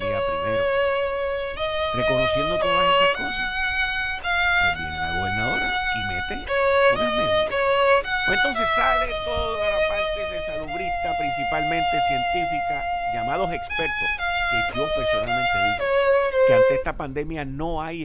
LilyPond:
\new Staff \with { instrumentName = "violin" } { \time 4/4 \tempo 4 = 114 cis''2. dis''4~ | dis''4 cis''4 fis''2 | f''4 fis''2.~ | fis''16 cis''4 dis''4 cis''4 fis''8.~ |
fis''16 e''4 dis''2~ dis''8.~ | dis''16 f''2.~ f''8.~ | f''2 gis''4 f''4 | dis''4 f''4 cis''4 c''4 | }